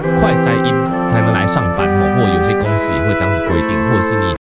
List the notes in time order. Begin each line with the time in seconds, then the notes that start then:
0.00 E3 C4 G4 C5
0.88 F3 A4 D5
1.75 G3 B3 G4
2.60 G#3 E4 B4 E5
3.48 A3 A4 C5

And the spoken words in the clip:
快筛阴才能来上班吼，或有些公司也会这样子规定，或者是你